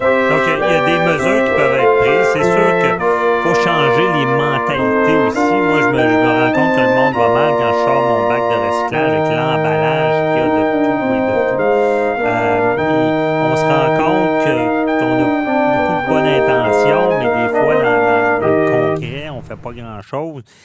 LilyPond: <<
  \new Staff \with { instrumentName = "trumpet" } { \time 4/4 \tempo 4 = 101 e''4 g''4 e''4 f''4 | e''4 d''2. | c''4 f''4 g''4 a''4 | ais''2. g''4~ |
g''2.~ g''8 f''8~ | f''4. g''2~ g''8~ | g''8 f''8 g''2. | f''8 g''16 gis''16 f''8 dis''8 f''4 dis''4 | }
  \new Staff \with { instrumentName = "horn" } { \time 4/4 c''4 d''4 c''2~ | c''4 ais'2. | a'4 ais'2 c''4 | d''2. ais'4~ |
ais'2~ ais'8 c''4.~ | c''8 ais'2.~ ais'8~ | ais'2 d''4 g'4 | c''4 ais'2. | }
  \new Staff \with { instrumentName = "trombone" } { \time 4/4 g'2. f'8 g'8 | a'4 f'2. | dis'4 f'4 dis'2 | f'2. dis'4~ |
dis'1~ | dis'8 d'4 dis'2~ dis'8~ | dis'2 d'4 dis'4~ | dis'4. d'16 c'16 d'4 g'4 | }
  \new Staff \with { instrumentName = "tuba" } { \time 4/4 c'4 b4 c'8 ais8 a4 | f4 ais2. | c'4 d'4 dis'4 c'4 | ais2. dis4~ |
dis4. dis'8 d'8 c'8 ais8 gis8~ | gis8 ais4 dis2 dis'8~ | dis'4. d'8 c'8 b8 c'8 ais8 | gis4 ais2 dis4 | }
>>